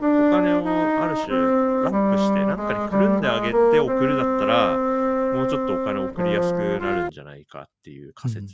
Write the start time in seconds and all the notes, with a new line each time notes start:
0.00 D4
0.63 D#4
1.28 C4
1.91 G3
2.56 G#3
2.91 G3
3.21 G#3
3.51 A#3
3.86 C4
6.16 F3
6.79 F4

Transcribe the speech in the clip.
お金をある種、ラップして、なんかにくるんであげて送るだったら、もうちょっとお金を送りやすくなるんじゃないかっていう仮うん。